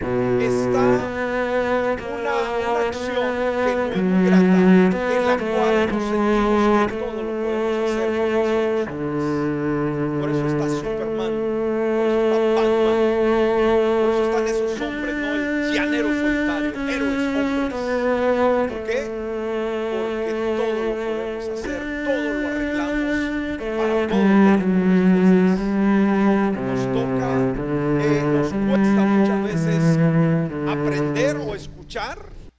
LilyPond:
\new Staff \with { instrumentName = "cello" } { \time 4/4 \tempo 4 = 61 b,4 b4 ais4 b4 | fis4 b8 a8 gis4 a4~ | a4 d2 a4~ | a2. d'4~ |
d'4 cis'4 b4 a4~ | a2 d'2 | a8 g8 fis4 g4 c4 | d4 g4 e4 d4 | }